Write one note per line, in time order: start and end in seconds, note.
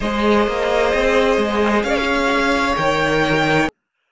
0.00 0.47 G#3
0.00 2.77 G#4
0.00 1.84 C5
0.00 1.83 D#5
0.47 0.93 A#3
0.93 1.37 C4
1.37 1.83 G#3
1.83 2.76 C#4
1.83 3.69 C#5
1.83 2.75 F5
2.76 3.69 D#3
2.76 3.69 A#4
2.76 3.69 G5